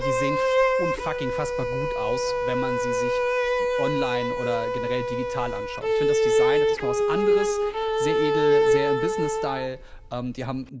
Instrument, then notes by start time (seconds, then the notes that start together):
violin
0.00 C5
0.98 B4
5.81 A4
6.80 G#4
7.72 A4